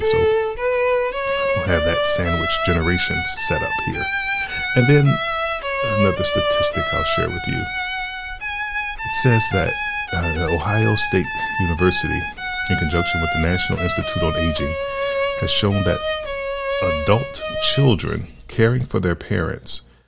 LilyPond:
\new Staff \with { instrumentName = "violin" } { \time 4/4 \tempo 4 = 107 a'4 b'4 cis''4 d''4 | e''4 fis''4 a''4 g''4 | fis''4 e''4 cis''4 d''4 | e''4 fis''2 gis''4 |
a''4 f''16 gis''8. fis''16 a''16 fis''16 a''16 gis''4 | a''4 gis''4 fis''4 f''4 | fis''8 e''8 dis''4 cis''2 | dis''4 cis''2 dis''4 | }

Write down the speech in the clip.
So I don't have that sandwich generation set up here. And then another statistic I'll share with you. It says that uh, Ohio State University in conjunction with the National Institute on Aging, has shown that adult children caring for their parents,